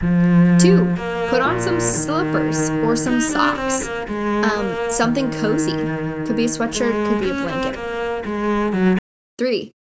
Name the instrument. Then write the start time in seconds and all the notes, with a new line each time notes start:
cello
0.01 F3
0.96 A#3
1.44 A#2
1.96 D#3
3.09 D#4
3.32 D4
3.56 C4
3.82 A#3
4.08 G#3
4.54 A#3
5.03 D#3
6.74 G#3
7.25 C#4
7.49 C4
7.74 A#3
8.25 G#3
8.72 F#3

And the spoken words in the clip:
Two, put on some slippers or some socks, um, something cozy. Could be a sweatshirt, could be a blanket. Three,